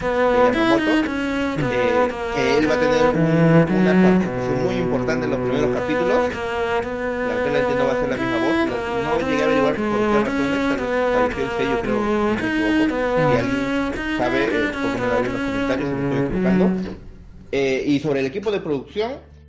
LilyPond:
\new Staff \with { instrumentName = "cello" } { \time 4/4 \tempo 4 = 114 b4 e'8 dis'8 cis'4 b4 | ais4 b4 e4 fis4 | b,2. b4 | ais4 b2~ b8 e'8~ |
e'8 ais4 c'4 gis4 cis'8~ | cis'8 b4 ais4 gis4 dis'8~ | dis'8 b4 cis'4 dis'8 e'8 d'8 | cis'8 b8 cis'4 cis4 fis4 | }